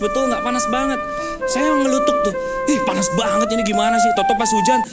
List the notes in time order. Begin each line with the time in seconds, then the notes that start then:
0.00 D5
1.40 C5
1.85 D5
2.32 C5
3.22 D5
3.45 E5
3.70 F5
4.15 G5
4.38 A5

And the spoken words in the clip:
betul nggak panas banget. Saya ngelutuk tuh, ih panas banget ini gimana sih? Toto pas hujan,